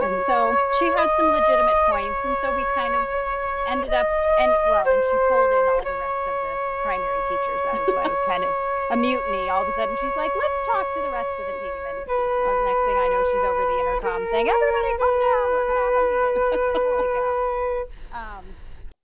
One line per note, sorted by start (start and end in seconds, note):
0.00 0.96 C#5
0.96 1.91 D#5
1.91 3.85 C#5
3.87 4.84 D#5
4.84 5.81 C5
5.83 12.07 C#5
12.07 14.01 B4
14.03 14.98 A#4
14.98 17.88 B4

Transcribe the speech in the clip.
And so she had some legitimate points. And so we kind of ended up and well and she pulled in all the rest of the primary teachers. That was why it was kind of a mutiny. All of a sudden she's like let's talk to the rest of the team. And well, the next thing i know she's over the intercom saying everybody come down. We're going to have a meeting. I was like holy cow. Um,